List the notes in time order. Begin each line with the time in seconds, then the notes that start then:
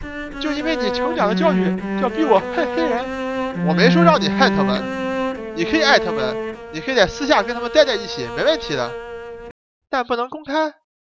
0.02 D4
0.32 C#4
0.59 B3
1.18 F#3
1.80 G3
2.08 A3
2.39 B3
2.98 C4
3.55 F3
4.15 G3
4.78 C4
5.35 A3
6.53 A#3